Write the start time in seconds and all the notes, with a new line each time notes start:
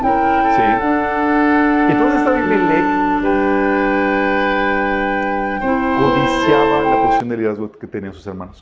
0.00 C#4 E4 A#4 G5
0.43 A4
0.79 D4 F#5
2.41 F#3 A5
3.21 G3 B4 G5
5.60 C4 E4 C5
6.04 B3
6.40 A3 A5
6.83 G5